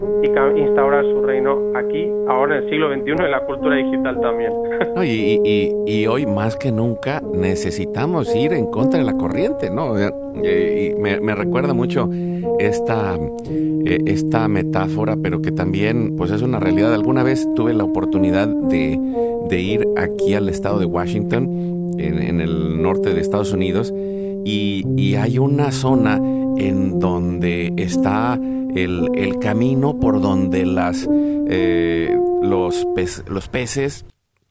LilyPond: \new Staff \with { instrumentName = "tuba" } { \time 4/4 \tempo 4 = 58 gis2. cis'8 c'8 | ais4 gis4 cis'4 gis4 | ais8 c'8 cis'4 gis4 f4 | ais4 dis2. |
dis'4. d'8 c'8 ais8 gis8 g8 | f2 g2 | c4 c'4 f4 c'4 | b4 c'4 d'8 e'8 f'4 | }